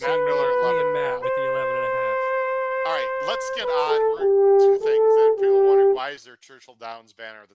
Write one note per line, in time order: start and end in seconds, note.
0.01 1.21 B4
1.21 3.61 C5
3.61 3.87 B4
3.87 4.17 A4
4.19 4.79 G4
4.80 5.37 A4
5.37 5.97 G4